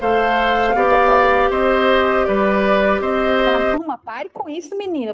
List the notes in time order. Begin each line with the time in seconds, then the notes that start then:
0.00 A3 A4 C5 F5
0.75 B3 G4 D5
1.50 C4 C5 D#5
2.24 G3 B4 D5
3.00 C4 C5 D#5